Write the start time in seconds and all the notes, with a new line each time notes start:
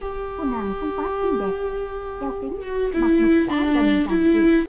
0.01 G4
2.62 F#4
2.93 E4
3.50 D4
4.09 E4